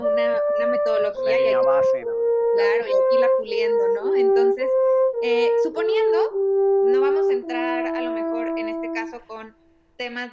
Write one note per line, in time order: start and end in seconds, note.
0.00 1.14 D5
1.15 2.01 C5
2.02 2.85 A#4
2.85 3.42 C5
3.47 4.00 A#4
4.00 4.57 G4
4.58 5.13 C5
5.13 5.70 A#4
5.74 6.31 A4
6.31 7.42 G4
7.42 9.14 E4